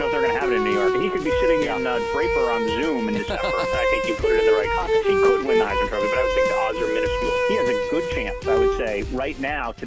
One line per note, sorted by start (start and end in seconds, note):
0.00 0.41 A#4
0.41 1.24 F#4
1.24 1.67 B4
1.67 3.35 A#4
3.35 4.20 C5
4.22 4.63 A4
4.63 4.84 A#4
4.86 5.03 A4
5.03 5.45 G4
5.46 5.67 A4
5.69 5.90 B4
5.93 6.72 C5
6.72 8.41 B4
8.44 8.86 G4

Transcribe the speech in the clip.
know if they're going to have it in New York. He could be sitting in uh, Draper on Zoom in December, and I think you put it in the right context. He could win the Heisman Trophy, but I would think the odds are minuscule. He has a good chance, I would say, right now to